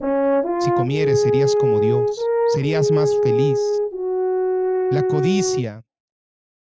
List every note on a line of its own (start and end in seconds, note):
0.00 0.43 C#4
0.43 0.87 F4
0.87 2.17 G#4
2.17 2.60 A#4
2.61 3.91 G#4
3.91 5.64 F#4